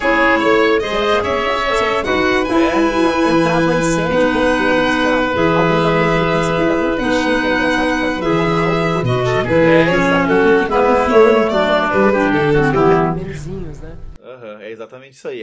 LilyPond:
<<
  \new Staff \with { instrumentName = "violin" } { \time 4/4 \tempo 4 = 146 cis''2 dis''4 e''4~ | e''4 fis''4 gis''2~ | gis''2 fis''2~ | fis''4 e''2.~ |
e''4 fis''2. | e''2 dis''4 b'4 | cis''4 a'4 b'4 cis''4 | d''4 b'4 a'4 g'4 | }
  \new Staff \with { instrumentName = "oboe" } { \time 4/4 gis'4 cis''4 c''4 cis''4~ | cis''4 b'2.~ | b'1~ | b'1~ |
b'1~ | b'2~ b'8 a'8 gis'4~ | gis'4 fis'4 e'2 | d'4. g'4 fis'8 e'4 | }
  \new Staff \with { instrumentName = "clarinet" } { \time 4/4 e'2 gis'2 | a'4 fis'4 e'2~ | e'2 dis'2~ | dis'4 gis'2.~ |
gis'4 dis'2. | gis'2 fis'4 e'4 | cis'2 b4 a4~ | a4 g8 d'4 c'8 b4 | }
  \new Staff \with { instrumentName = "tuba" } { \time 4/4 cis'4 a4 gis4 cis'4~ | cis'4 dis'4 e'2 | e2 b2~ | b4 e2. |
e'4 b2. | e2 b,4 e4 | f4 fis4 gis4 a4 | fis4 g4 d4 e4 | }
>>